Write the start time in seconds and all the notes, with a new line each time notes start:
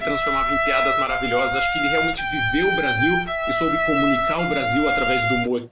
0.00 E5
1.07 F5
2.17 G5
3.27 E5
4.38 F5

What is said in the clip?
transformava em piadas maravilhosas. Acho que ele realmente viveu o Brasil e soube comunicar o Brasil através do humor,